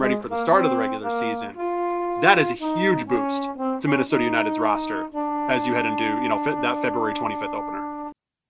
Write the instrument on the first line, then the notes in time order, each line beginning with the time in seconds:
saxophone
0.00 G#3
0.28 A#3
0.51 C4
1.00 A#3
1.53 F4
2.57 D#4
3.04 C#4
3.55 C4
3.82 C#4
4.07 D#4
5.09 D4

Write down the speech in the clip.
ready for the start of the regular season, that is a huge boost to Minnesota United's roster as you head into you know that February 25th opener.